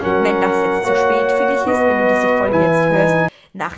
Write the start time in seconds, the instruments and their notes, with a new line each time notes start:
0.00 tuba F#3, trombone C#4, horn A#4, trumpet F#5
0.82 tuba A#3, trombone F#4, horn C#5
1.64 tuba B3, horn B4, trumpet D#5
2.50 tuba E3, trombone E4, trumpet G#5
2.91 trombone D#4